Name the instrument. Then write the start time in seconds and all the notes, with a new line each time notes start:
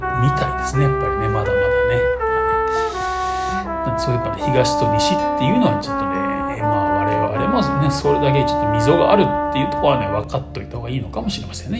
trombone
0.01 F#4
0.73 G4
1.44 B4
2.19 A4
2.92 F#4
3.66 E4
4.38 D4
5.84 C#4
6.58 D4
7.33 C#4
8.03 D4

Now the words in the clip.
みたいですね。やっぱりね。まだまだね。はい、そうやっぱね東と西っていうのはちょっとねまあ我々もねそれだけちょっと溝があるっていうところはね分かっといた方がいいのかもしれませんね。